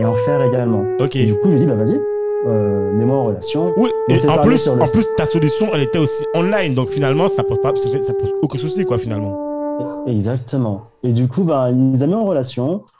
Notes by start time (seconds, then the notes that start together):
0.00 B4
0.55 F#4
1.12 G#4
3.40 A4
6.80 G4
8.51 F#4
9.05 D4